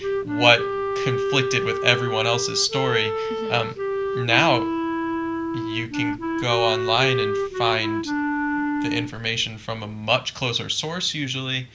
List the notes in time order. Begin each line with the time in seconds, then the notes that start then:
0.00 G4
0.25 D4
0.55 G4
2.68 A4
3.76 G4
4.27 E4
5.89 D4
6.18 E4
6.46 F#4
6.96 G4
7.50 F#4
7.78 E4
8.04 D4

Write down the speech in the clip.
what conflicted with everyone else's story. Mhm. Um, now you can go online and find the information from a much closer source usually.